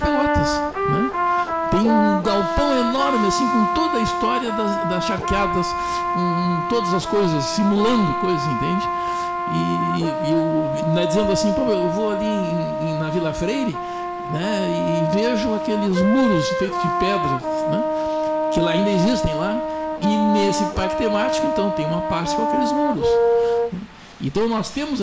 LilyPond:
\new Staff \with { instrumentName = "trombone" } { \time 4/4 \tempo 4 = 81 d'4 g'8 f'8 e'8 d'8 e'4 | f'2 e'4 f'4~ | f'4. e'4 f'4.~ | f'4. dis'2~ dis'8~ |
dis'2~ dis'8 f'4 dis'8~ | dis'4. c''4 f'4 dis'8~ | dis'2. d'4 | dis'2 d'4 ais4 | }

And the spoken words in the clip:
Pelotas. Né? Tem um galpão enorme, assim, com toda a história das, das charqueadas, com todas as coisas, simulando coisas, entende? E, e eu né, dizendo assim, pô, eu vou ali em- em- na Vila Freire né, e vejo aqueles muros feitos de pedras, né, que lá ainda existem lá, e nesse parque temático, então, tem uma parte com aqueles muros. né. Então nós temos